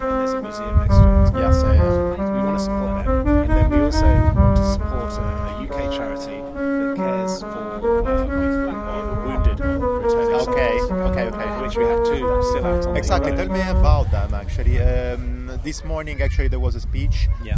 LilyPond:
\new Staff \with { instrumentName = "bassoon" } { \time 4/4 \tempo 4 = 138 c'4 gis4 g4 c'4 | f4 g2 c'8 d'8 | dis'8 d'8 dis'4 g4 gis4~ | gis4 cis2 cis'4 |
fis4 gis4 ais8 c'8 cis'4 | gis2 cis'8 b8 ais4 | b4 fis4 gis4 ais4 | b4 f4 cis4 fis4 | }